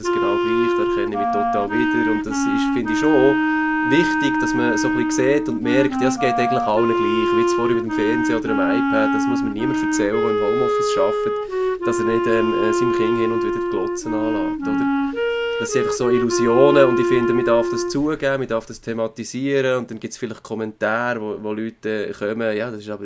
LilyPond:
\new Staff \with { instrumentName = "clarinet" } { \time 4/4 \tempo 4 = 107 f'2 ais4 dis'4 | cis'4 dis'2.~ | dis'2 d'8 c'8 ais4 | f'2 dis'4 cis'4~ |
cis'4 dis'4 gis'2~ | gis'8 fis'8 f'2.~ | f'4 dis'4 cis'4 ais'4 | gis'8 fis'8 f'2. | }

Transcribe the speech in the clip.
das genau gleich, da erkenne ich mich total wieder. Und das ist, finde ich schon wichtig, dass man so ein bisschen sieht und merkt, ja, es geht eigentlich allen gleich. Wie vorhin mit dem Fernseher oder dem iPad, das muss man niemand erzählen, der im Homeoffice arbeitet, dass er nicht ähm, äh, seinem Kind hin und wieder die Glotzen anlässt, oder? Das sind einfach so Illusionen und ich finde, man darf das zugeben, man darf das thematisieren und dann gibt es vielleicht Kommentare, wo, wo Leute kommen, ja, das ist aber,